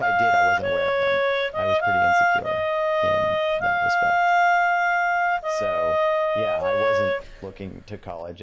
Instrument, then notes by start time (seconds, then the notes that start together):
clarinet
0.00 F5
0.61 C#5
1.52 D#5
1.81 F5
2.43 D#5
3.60 F5
5.41 D#5
6.61 C#5